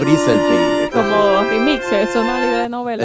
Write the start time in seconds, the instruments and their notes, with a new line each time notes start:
0.00 bassoon D4, clarinet F4 D5, violin A#5
0.90 bassoon E4, clarinet G4 C5, violin G5
1.76 bassoon F4, clarinet F4, violin A5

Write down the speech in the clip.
free selfie. este, Como remix, eh, zona libre de novela.